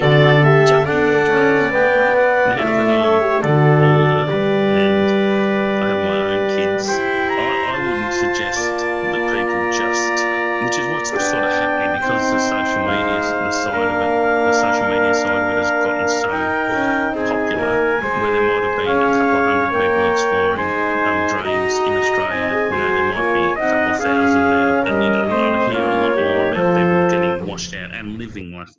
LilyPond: <<
  \new Staff \with { instrumentName = "clarinet" } { \time 4/4 \tempo 4 = 70 d''8 e''8 fis''4 g''8 fis''8 e''4 | d''1 | g''8 ais''8 a''2 ais''4~ | ais''4 g''2 f''4~ |
f''2. g''4 | gis''2 f''4 g''4 | gis''4 ais''4 gis''4. fis''8 | f''4 dis''4 cis''4 c''4 | }
  \new Staff \with { instrumentName = "trumpet" } { \time 4/4 a'4 d''2~ d''8 cis''8 | a'4 b'2. | c''2 d''2~ | d''2 c''2 |
ais'1 | gis'8 ais'8 c''4 cis''2 | c''4 dis''4. c''8 cis''8 dis''8 | gis'4 ais'8 c''8 f'8 g'8 a'4 | }
  \new Staff \with { instrumentName = "horn" } { \time 4/4 fis'8 g'8 a'4 b'4 e'8 a'16 g'16 | fis'4 g'2.~ | g'4 f'2.~ | f'4 d'4 dis'2 |
d'2. dis'4~ | dis'4 gis'2 ais'4 | dis'4 fis'4 dis'16 gis'16 fis'8 f'8 dis'8 | cis'4. c'8 cis'8 dis'8 f'4 | }
  \new Staff \with { instrumentName = "double bass" } { \time 4/4 d4 d'8 cis'8 b4 a4 | d4 g2. | e'4 f'4 ais2~ | ais4 b4 c'4 gis4 |
ais2. dis'8 cis'8 | c'8 ais8 gis4 cis'4 ais4 | gis4 dis'4 c'8 gis8 ais8 c'8 | cis'4 g8 a8 ais4 f4 | }
>>